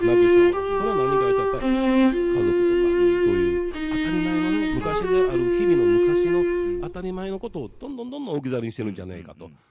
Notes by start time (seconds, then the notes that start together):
0.00 F4
0.52 G4
1.60 C4
2.12 F4
3.74 D#4
4.80 G#4
5.03 F#4
5.31 F4